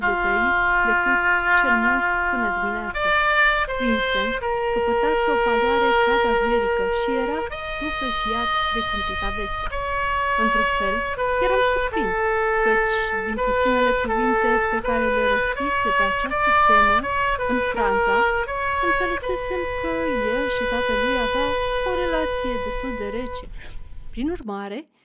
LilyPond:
\new Staff \with { instrumentName = "oboe" } { \time 4/4 \tempo 4 = 82 f'1 | d''4 c''4 ais'2~ | ais'2~ ais'16 dis''4.~ dis''16~ | dis''4~ dis''16 cis''2 b'8.~ |
b'16 a'2 b'4 a'8.~ | a'16 b'4 cis''4 d''4 cis''8 b'16~ | b'16 ais'4 cis''4 b'4.~ b'16~ | b'1 | }